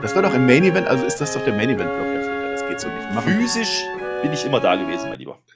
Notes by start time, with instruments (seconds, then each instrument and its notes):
0.00 double bass C#4, horn G#4, clarinet C#5, trumpet F5
0.59 double bass C4, horn A#4, trumpet G5
0.91 double bass A#3
1.17 double bass C4, horn G#4, clarinet D#5, trumpet G#5
1.77 double bass C#4, clarinet C#5, trumpet F5
2.80 double bass A3, horn C#4, trumpet F#5
3.08 double bass G#3
3.37 double bass F#3, horn F#4, trumpet A5
3.97 double bass B3, clarinet D5, trumpet G#5
4.55 double bass C#4, horn E4, clarinet C#5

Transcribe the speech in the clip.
Das war doch im Main Event, also ist das doch der Main Event Block, Herr Flöter. Das geht so nicht. Wir machen Physisch bin ich immer da gewesen, mein Lieber.